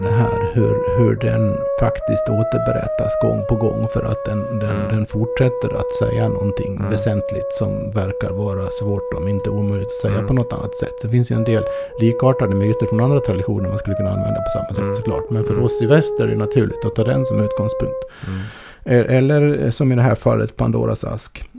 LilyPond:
\new Staff \with { instrumentName = "horn" } { \time 4/4 \tempo 4 = 106 ais'4 b'4 cis''4. dis''8 | e''4 dis''4 cis''2~ | cis''4 b'2. | cis''2 b'2~ |
b'1 | cis''4 b'2. | cis''8 dis''8 e''4 b'8 a'8 gis'4~ | gis'4. ais'8 c''2 | }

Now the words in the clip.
det här. Hur, hur den faktiskt återberättas gång på gång för att den, den, Mm. den fortsätter att säga någonting Mm. väsentligt som verkar vara svårt om inte omöjligt att säga Mm. på något annat sätt. Det finns ju en del likartade myter från andra traditioner man skulle kunna använda på samma sätt Mm. såklart. Men för Mm. oss i väster är det naturligt att ta den som utgångspunkt. Mm. Eh, Eller eh, som i det här fallet Pandoras ask.